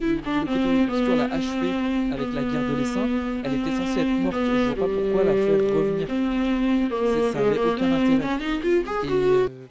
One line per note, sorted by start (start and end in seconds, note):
0.01 0.22 E4
0.25 0.46 D4
0.46 0.88 C4
0.88 1.28 B3
1.28 2.15 C4
2.17 3.44 B3
3.44 4.30 C4
4.31 4.74 B3
4.76 6.06 G3
6.08 6.90 C4
6.90 7.33 A#3
7.35 7.56 G#3
7.56 7.77 A#3
7.77 8.20 C4
8.21 8.40 C#4
8.40 8.61 D#4
8.62 8.84 F4
8.86 9.07 G#4
9.08 9.47 F#4